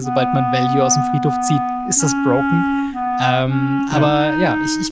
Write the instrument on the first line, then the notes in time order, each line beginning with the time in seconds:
clarinet
0.00 B3
1.95 C#4
2.92 B3
3.47 C#4
3.90 D#4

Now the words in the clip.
sobald man Value aus dem Friedhof zieht, ist das broken. Ähm, Ja. Aber ja, ich, ich